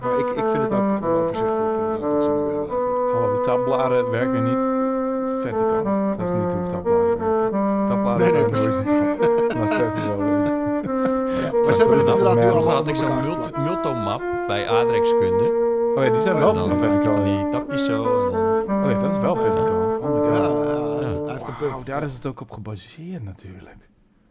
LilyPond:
\new Staff \with { instrumentName = "bassoon" } { \time 4/4 \tempo 4 = 90 b8 a8 g8 e8 a4 d4 | b2~ b16 c'4.~ c'16~ | c'16 a8 g8 f4 ais8 a8 g8.~ | g16 ais8 c'8 d'8 ais8 dis'4 d'8.~ |
d'16 c'4 ais2 dis'8.~ | dis'16 e'4 f'8. ais2 | a4 d'4. cis'8 b8 a8 | g4 a4 d2 | }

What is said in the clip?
Maar ik, ik vind het ook onoverzichtelijk inderdaad wat ze nu hebben eigenlijk. Hallo, tabbladen werken niet verticaal. Dat is niet hoe tabbladen werken. Tabbladen Nee, nee, zijn horizontaal. Laat het even wel weten. Ja. Maar ze hebben het inderdaad nu allemaal had ik zo'n multomap bij Adrexkunde. Oh ja, die zijn Oh, wel verticaal. van die tapjes zo en dan... Oh ja, dat is wel Oh ja. verticaal. Oh my god. Ja, ja, hij heeft, hij heeft een punt. daar is het ook op gebaseerd natuurlijk.